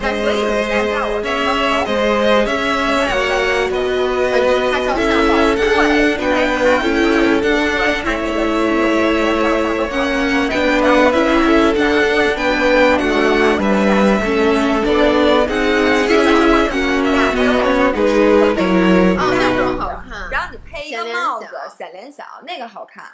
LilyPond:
<<
  \new Staff \with { instrumentName = "violin" } { \time 4/4 \tempo 4 = 97 dis''2 e''4 dis''4 | e''4 fis''4 dis''2 | e''4 fis''4 g''2 | fis''4 e''2. |
fis''4 g''8 fis''8 e''4 fis''4 | g''4 fis''4 e''2 | d''4 fis''4 e''4 fis''8 e''8 | dis''8 cis''8 b'4 cis''4 b'4 | }
  \new Staff \with { instrumentName = "violin" } { \time 4/4 c''2 cis''4 c''4 | cis''2 b'2 | a'2 b'4 a'4~ | a'4 cis''2.~ |
cis''4 b'4. a'4. | b'4 fis'4 b'4 a'4~ | a'4 gis'2 fis'4~ | fis'4 gis'4 ais'4 fis'4 | }
  \new Staff \with { instrumentName = "viola" } { \time 4/4 gis'1~ | gis'4 fis'2. | e'4 d'2 e'4 | d'4 e'2. |
cis'4 d'4 e'4 d'4~ | d'2. cis'4 | d'4 dis'4 e'4 cis'4 | b8 cis'8 dis'4 e'4 dis'4 | }
  \new Staff \with { instrumentName = "cello" } { \time 4/4 gis2 cis'4 gis4 | cis'4 ais4 b2 | cis'4 d'4 b4 cis'4 | d'4 a2. |
ais4 b4 cis'4 d'4 | b4 a4 g4 a4 | b4 c'4 cis'4 ais4 | b4 gis4 fis4 b,4 | }
>>